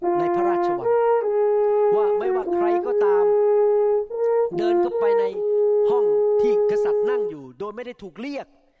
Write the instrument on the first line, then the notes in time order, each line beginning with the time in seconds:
horn
0.02 F4
0.81 A#4
1.22 G#4
2.22 F#4
2.46 F4
2.82 G#4
4.09 A#4
4.52 F4
4.90 A#4
5.32 G#4